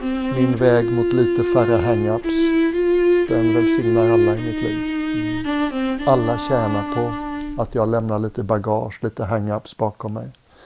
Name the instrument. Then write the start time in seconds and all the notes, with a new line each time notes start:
viola
0.00 C4
0.59 F4
2.24 E4
2.72 F4
3.28 E4
3.81 F4
4.37 D#4
5.44 D4
5.70 C4
5.98 D4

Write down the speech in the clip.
min väg mot lite färre hang-ups, den välsignar alla i mitt liv. Mm. Alla tjänar på att jag lämnar lite bagage, lite hang-ups bakom mig.